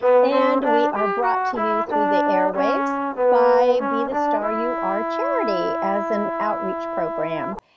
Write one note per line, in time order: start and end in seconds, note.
0.01 0.30 B3
0.30 0.62 C4
0.62 0.94 D4
0.95 1.23 G4
1.23 1.54 F#4
1.56 1.88 E4
1.90 2.53 D4
2.54 3.16 C#4
3.16 3.78 B3
3.78 4.10 C#4
4.11 4.41 D4
4.41 7.57 E4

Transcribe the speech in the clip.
and we are brought to you through the airwaves by Be the Star You Are charity as an outreach program.